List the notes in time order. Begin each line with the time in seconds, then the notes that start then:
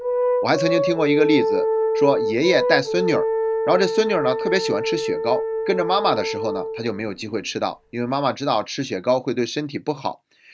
0.00 B4
0.50 C#5
0.95 A4
2.40 B4
2.85 A4